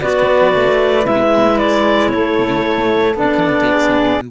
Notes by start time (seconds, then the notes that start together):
0.00 B3 F#4 B4 D5
0.53 A3
1.02 G#3 E4 E5
1.58 D5
2.09 A3 A4 C#5
3.14 B3 D4 D5
3.70 G#4